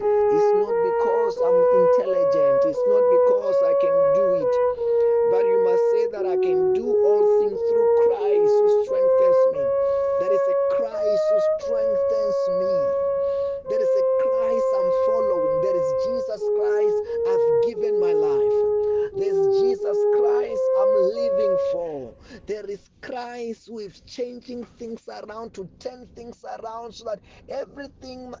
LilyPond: \new Staff \with { instrumentName = "horn" } { \time 4/4 \tempo 4 = 88 gis'4 ais'4 b'4 cis''4 | b'4 cis''4. b'8 ais'4~ | ais'4 fis'4 gis'4 ais'4 | gis'4 c''4 cis''2 |
dis''4 cis''2. | c''1 | gis'4 ais'4 gis'2 | g'4 gis'4 c''4 cis''4 | }